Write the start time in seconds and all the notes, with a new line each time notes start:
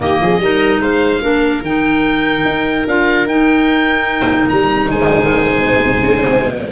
0.00 D#3 A#3 G4 D#5
0.20 F3 G#4
0.39 G3 D#4 A#4
0.80 G#3 C5 F5
1.21 A#3 D4 A#4
1.61 D#3 D#4 G5
2.44 D#4
2.87 D4 F4 F5
3.26 D#4 G5
4.48 G3 A#5
4.90 G#3 C5 G#5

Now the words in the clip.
Acho que podemos passar ali para a outra sala, porque também está bom tempo. Como estávamos a, dizer, a,